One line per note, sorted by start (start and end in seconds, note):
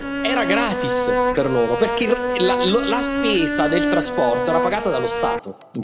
0.00 0.67 C#4
0.68 1.35 B3
1.35 2.01 A#3
2.01 2.68 B3
2.69 3.36 C#4
3.36 4.04 D4
4.04 4.71 B3
4.73 5.39 A#3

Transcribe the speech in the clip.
era gratis per loro perché la, la, spesa del trasporto era pagata dallo Stato in